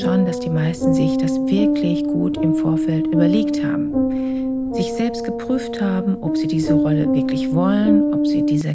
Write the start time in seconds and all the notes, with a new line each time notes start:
0.00 B3
0.80 C4
1.56 D4
2.36 D#4
3.13 D4
3.92 C4
4.71 A#3
6.24 D#4
6.66 D4
7.03 C4
7.84 D4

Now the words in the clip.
schon, dass die meisten sich das wirklich gut im Vorfeld überlegt haben. Sich selbst geprüft haben, ob sie diese Rolle wirklich wollen, ob sie dieser